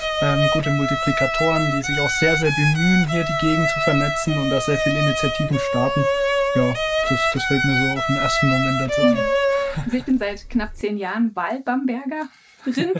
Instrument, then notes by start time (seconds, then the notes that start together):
violin
0.00 D#5
0.62 E5
1.83 F#5
2.45 G#5
2.75 F#5
3.08 E5
4.26 D#5
5.52 C#5
6.75 D#5
7.05 E5
7.36 F#5
7.95 E5
8.88 D5
9.14 C#5